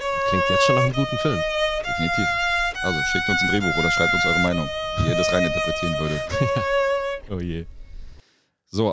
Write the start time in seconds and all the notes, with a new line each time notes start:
0.00 C#5
0.93 D#5
1.84 F5
2.74 F#5
3.60 F5
4.51 D#5
6.30 C#5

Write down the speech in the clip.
Eben. Klingt jetzt schon nach einem guten Film. Definitiv. Also schickt uns ein Drehbuch oder schreibt uns eure Meinung, wie ihr das rein interpretieren würdet. ja. Oh je. So,